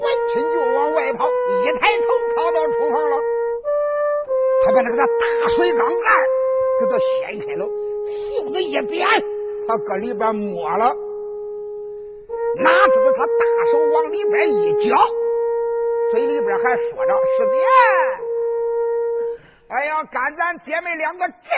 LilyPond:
\new Staff \with { instrumentName = "horn" } { \time 4/4 \tempo 4 = 99 ais'2 b'4 ais'4~ | ais'2 d''4 c''4 | ais'2 c''2 | gis'1~ |
gis'1~ | gis'16 ais'8 c''4 ais'4. gis'8.~ | gis'8. ais'2.~ ais'16 | c''2 ais'2 | }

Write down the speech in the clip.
身就往外跑，一抬头跑到厨房了。他把那个大水缸盖给他掀开了，袖子一扁。他搁里边摸了，哪知道他大手往里边一搅，嘴里边还说着：“师姐，哎呀，赶咱姐妹两个阵